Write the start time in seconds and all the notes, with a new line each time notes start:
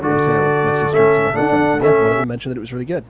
0.00 D3 F#4 A4 D5
0.92 A3 C#4 E5
1.33 D4 F#5
1.80 A3 C#4 E5
2.14 G4